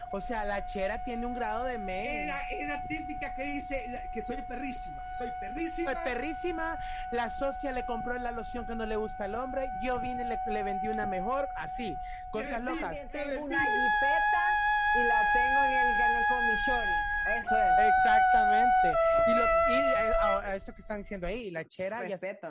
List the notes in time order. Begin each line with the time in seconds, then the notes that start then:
0.00 F#5
13.50 G#5
17.45 F#5
18.93 E5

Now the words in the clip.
O sea, la chera tiene un grado de Es men. la, es la típica que dice que soy perrísima, soy perrísima. Fue perrísima, la socia le compró la loción que no le gusta al hombre, yo vine y le, le vendí una mejor, así, cosas locas. Una jipeta y la tengo en el canal con mi shorty. Eso es. Exactamente. Y, lo, y eh, a, a esto que están diciendo ahí, la chera ya Respeto,